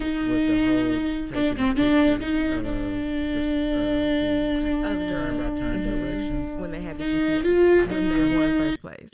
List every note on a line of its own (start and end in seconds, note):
0.00 1.31 D#4
1.34 1.56 D4
1.56 1.76 C4
1.76 2.20 D4
2.20 2.63 D#4
2.63 6.99 D4
6.99 7.43 D#4
7.43 7.87 F4
7.90 8.76 D#4